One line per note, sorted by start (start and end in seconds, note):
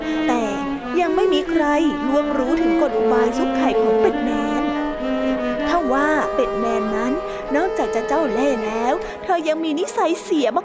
0.01 0.38 D#4
0.38 0.80 C#4
0.82 1.02 B3
1.03 1.44 F#4
1.46 1.66 E4
1.66 2.46 D4
2.46 2.87 E4
2.90 3.31 A3
3.32 3.71 C4
3.71 4.12 A3
4.12 4.95 D4
4.99 5.38 C4
5.38 5.57 B3
5.57 5.78 D4
5.78 7.43 G4
7.47 9.10 A4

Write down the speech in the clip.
แต่ยังไม่มีใครล่วงรู้ถึงกลอุบายซุกไข่ของเป็ดแนนถ้าว่าเป็ดแนนนั้นนอกจากจะเจ้าเล่ห์แล้วเธอยังมีนิสัยเสีย